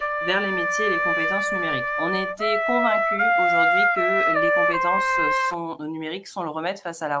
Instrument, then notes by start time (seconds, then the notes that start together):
trumpet
0.00 D5
2.39 E5
3.18 F5
3.96 E5
4.34 D5
4.73 C5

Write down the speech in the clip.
vers les métiers et les compétences numériques. On était convaincus aujourd'hui que les compétences sont, numériques sont le remède face à la